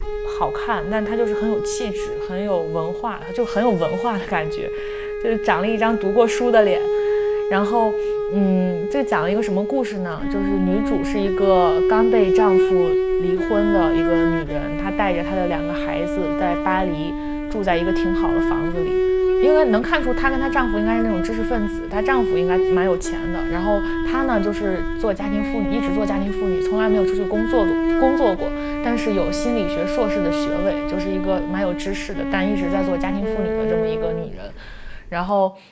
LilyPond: \new Staff \with { instrumentName = "viola" } { \time 4/4 \tempo 4 = 56 gis'2. ais'4 | gis'1~ | gis'4. cis'4 fis'4.~ | fis'8 e'4 d'2~ d'8~ |
d'8 e'4 fis'4 e'4.~ | e'8 fis'4 e'2 cis'8~ | cis'8 fis'4 e'4 d'4.~ | d'2 cis'4 a4 | }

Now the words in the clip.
好看，但他就是很有气质，很有文化，她就很有文化的感觉，就是长了一张读过书的脸。然后，嗯，这讲了一个什么故事呢？就是女主是一个刚被丈夫离婚的一个女人，她带着她的两个孩子在巴黎住在一个挺好的房子里。因为能看出她跟她丈夫应该是那种知识分子，她丈夫应该蛮有钱的。然后她呢，就是做家庭妇女，一直做家庭妇女，从来没有出去工作做工作过。但是有心理学硕士的学位，就是一个蛮有知识的，但一直在做家庭妇女的这么一个女人。然后